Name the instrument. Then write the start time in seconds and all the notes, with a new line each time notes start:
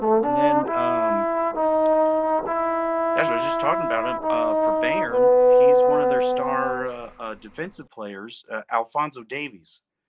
trombone
0.00 A3
0.21 D4
0.66 E4
1.54 D#4
2.46 E4
4.21 D#4
5.09 B3